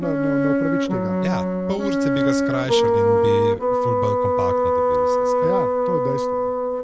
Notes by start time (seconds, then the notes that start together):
0.00 C#4
0.88 F#3
1.76 C#4
2.68 A#3
3.59 B3